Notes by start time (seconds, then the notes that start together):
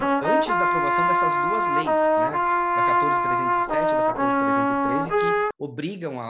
0.00 C#4
0.23 D#4
0.48 F4
1.85 D#4
2.32 F4
3.69 D#4
4.16 C#4
5.10 G#4